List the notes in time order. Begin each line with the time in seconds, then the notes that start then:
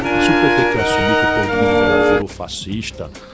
0.00 D4 F4 A#4 G#5
0.76 D#4 F#5
1.47 A#3 D4 F5
1.86 G#4